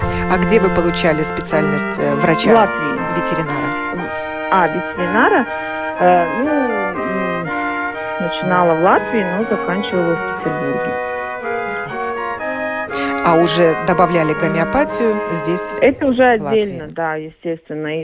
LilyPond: <<
  \new Staff \with { instrumentName = "trumpet" } { \time 4/4 \tempo 4 = 121 f''2. e''4 | f''4 d''4 c''4 f''4 | g''2 gis''4 g''4 | gis''4 g''8 f''8 dis''4 f''4 |
g''2 gis''4 fis''4~ | fis''4 dis''2 f''4 | fis''8 ais''8 gis''4 f''4 dis''4 | cis''2 c''2 | }
  \new Staff \with { instrumentName = "trumpet" } { \time 4/4 c''2. ais'4 | c''4 ais'4 a'4 ais'4~ | ais'1 | c''4 d''4 c''4 ais'4~ |
ais'2 b'4 cis''8 b'8 | ais'4 b'2. | cis''4 dis''4 cis''4. c''8 | ais'2 gis'2 | }
  \new Staff \with { instrumentName = "trombone" } { \time 4/4 a'2. g'4 | f'2 dis'4 f'4 | dis'2 f'4 dis'4~ | dis'4 d'4 g'4 f'4 |
dis'2. cis'4 | fis'2. gis'4 | fis'8 f'8 dis'4 gis'4. fis'8 | f'4 dis'2. | }
  \new Staff \with { instrumentName = "double bass" } { \time 4/4 f2. g4 | a4 ais4 c'4 d'4 | dis'2 d'4 dis'4 | c'4 b4 c'4 d'4 |
dis'4 dis4 gis4 ais4 | gis8 fis8 b2 ais8 gis8 | ais4 c'4 cis'4 gis4 | ais8 gis8 g4 gis2 | }
>>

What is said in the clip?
А где вы получали специальность врача? В Латвии. Ветеринара? А, ветеринара, э, ну, начинала в Латвии, но заканчивала в Петербурге. А уже добавляли гомеопатию здесь? Это уже отдельно, да, естественно.